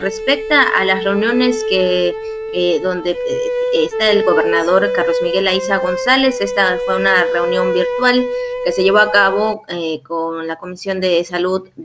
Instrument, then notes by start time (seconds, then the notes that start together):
violin
0.00 A4
3.13 B4
3.90 A4
4.66 B4
5.46 C5
6.22 B4